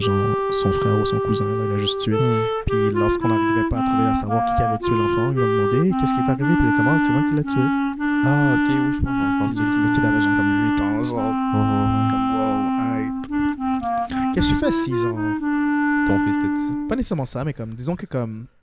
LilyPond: \new Staff \with { instrumentName = "clarinet" } { \time 4/4 \tempo 4 = 113 g'1 | a'4 g'8 f'8 e'4 c'4 | ais4 f'4 g'4 c'4 | d'2 cis'4 d'4~ |
d'4 cis'4 d'2~ | d'4 c'2.~ | c'4 d'8 c'8 ais8 c'8 d'8 e'8 | f'8 dis'8 d'2. | }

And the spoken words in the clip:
genre son frère ou son cousin. Là, il a juste tué. Hmm. Puis lorsqu'on n'arrivait pas à trouver à savoir qui qui avait tué l'enfant, ils l'ont demandé qu'est-ce qui est arrivé. Puis il est comme Ah, c'est moi qui l'ai tué. Ah, ok, oui, je pense j'ai entendu Puis le, kid avait genre comme 8 ans, genre Oh, oh, ouais. comme wow, arrête. Qu'est-ce que tu fais si genre Ton fils t'a dit ça? pas nécessairement ça, mais comme disons que comme